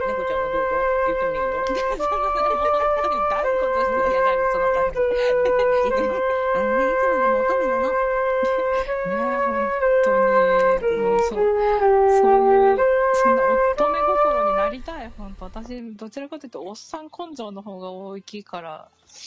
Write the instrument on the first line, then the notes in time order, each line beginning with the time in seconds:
flute
0.00 C5
1.98 D5
3.43 C5
4.94 B4
5.90 C5
8.85 C#5
9.80 C5
10.81 A#4
11.33 G#4
11.79 G4
12.77 C5
13.76 D5